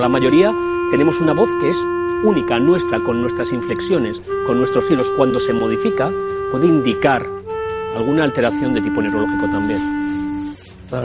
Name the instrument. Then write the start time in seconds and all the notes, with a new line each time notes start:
clarinet
0.00 F4
4.26 G4
7.42 A4
8.45 D4